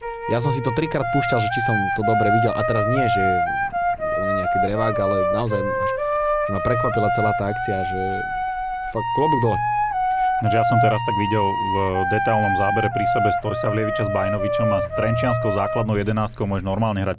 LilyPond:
\new Staff \with { instrumentName = "flute" } { \time 4/4 \tempo 4 = 121 ais'2 f''4 g''4 | f''4 dis''4 f''4 g''8 f''8 | dis''4 f''8 dis''8 d''4 c''4 | d''4 dis''4 f''4 fis''4~ |
fis''2 ais''4 gis''4 | fis''4 f''4 ais''2 | g''2 f''4 dis''4~ | dis''4 d''4 dis''2 | }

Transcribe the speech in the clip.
Ja som si to trikrát púšťal, že či som to dobre videl a teraz nie, že on je nejaký drevák, ale naozaj že ma prekvapila celá tá akcia, že fakt klobúk dole. Ja som teraz tak videl v detailnom zábere pri sebe Stojsavlieviča s Bajnovičom a s Trenčianskou základnou jedenáctkou môžeš normálne hrať